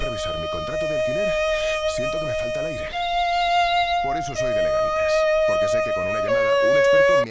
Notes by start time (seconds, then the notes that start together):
0.00 D#5
2.92 F5
4.35 D#5
6.27 C#5